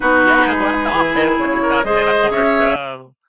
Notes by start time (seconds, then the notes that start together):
0.00 B3 D#4 F#4 B4
0.46 G#3 G#4
0.92 E3 E4
1.15 D#3
1.37 C#3 C#5
1.62 A#4
1.83 G#3 G#4 C5 D#5
2.30 C#4 C#5 E5